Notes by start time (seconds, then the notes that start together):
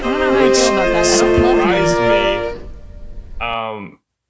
0.00 C4 G4 C5 D#5
0.83 A3 F4
1.69 A#3 A#4 D5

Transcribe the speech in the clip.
I don't know how I feel about that. I don't love him. Surprised me. Um,